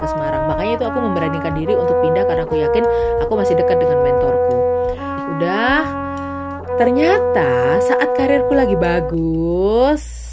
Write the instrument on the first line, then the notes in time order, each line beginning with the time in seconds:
trombone
0.00 D#4
0.81 C#4
1.63 B3
2.48 A#3
3.31 B3
4.97 C#4
6.64 B3